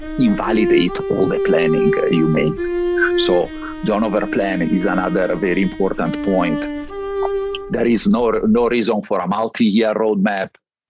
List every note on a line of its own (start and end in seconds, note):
0.00 0.43 D#4
0.45 0.87 F4
0.87 2.56 G4
2.56 3.42 F4
3.44 6.01 D#4
6.02 6.87 D4
6.88 7.74 G4